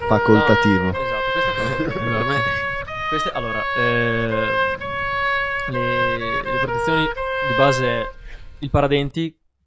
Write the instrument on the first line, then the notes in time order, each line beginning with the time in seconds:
oboe
0.00 A#4
0.93 C5
1.89 C#5
2.87 D#5
3.33 C#5
4.30 C5
4.80 C#5
5.72 C5
6.19 C#5
6.44 C5
6.67 A#4
7.15 C5